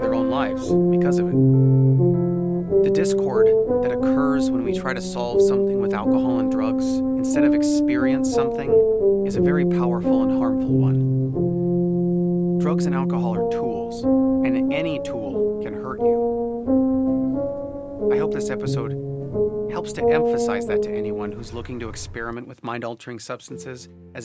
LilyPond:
\new Staff \with { instrumentName = "tuba" } { \time 4/4 \tempo 4 = 90 c'4 f4 c4 f4 | g4 a8 b8 c'4 fis4 | g4 c'2 d'4 | c'8 ais8 a8 g8 f4 c'4 |
c4 f2. | ais4 c'4 cis'4 gis4 | ais4 c'4 cis'4 gis4 | cis4 gis4 ais4 gis4 | }